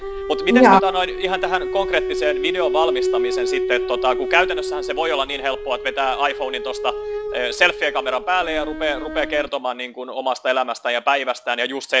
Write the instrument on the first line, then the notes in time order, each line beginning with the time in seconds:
viola
0.00 G4
1.01 F#4
5.26 G#4
8.40 D#4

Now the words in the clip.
Mutta miten tota, noin, ihan tähän konkreettiseen videon valmistamisen sitten, että tota, kun käytännössähän se voi olla niin helppoa, että vetää iPhonein tuosta selfie-kameran päälle ja rupeaa, rupeaa kertomaan niin kuin omasta elämästään ja päivästään ja just se,